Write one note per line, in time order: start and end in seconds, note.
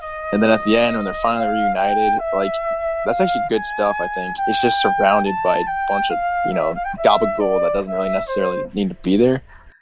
0.00 1.30 D#5
1.32 1.75 F5
1.76 2.19 G5
2.19 3.06 E5
3.06 3.49 F5
3.52 4.36 G#5
4.36 5.23 G5
5.24 5.66 A5
5.66 6.09 G5
6.09 6.52 F5
6.52 6.74 E5
6.75 6.84 F5
6.84 6.94 G5
6.97 7.39 E5
7.39 7.83 D5
7.86 8.26 E5
8.26 8.70 C5